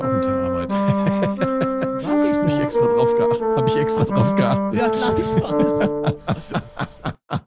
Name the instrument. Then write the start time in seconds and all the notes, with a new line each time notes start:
bassoon
0.00 C4
0.68 G3
1.36 C4
2.05 D4
2.72 A#3
3.38 A3
4.08 G3
4.74 A3
5.47 D3